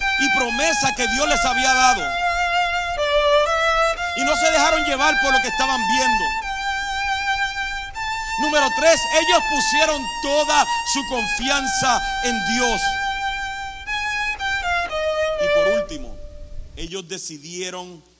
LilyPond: \new Staff \with { instrumentName = "violin" } { \time 4/4 \tempo 4 = 121 g''4 gis''4 g''8 f''8 g''4 | f''2 d''4 e''4 | f''2 g''4 a''4~ | a''4 g''2. |
a''2 ais''4 a''4 | ais''2~ ais''8 gis''8 g''4~ | g''1 | gis''4 g''8 f''8 dis''4 d''4 | }